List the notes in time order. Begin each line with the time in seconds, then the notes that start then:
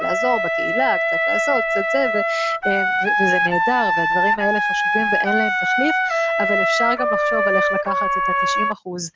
0.00 E5
2.61 F#5
3.05 G#5
3.50 A5
4.38 G#5
5.25 F#5
6.09 E5
6.97 D5
7.85 C#5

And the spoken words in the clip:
לעזור בקהילה, קצת לעשות, קצת זה, ו- ו- וזה נהדר, והדברים האלה חשובים ואין להם תחליף, אבל אפשר גם לחשוב על איך לקחת את ה-90%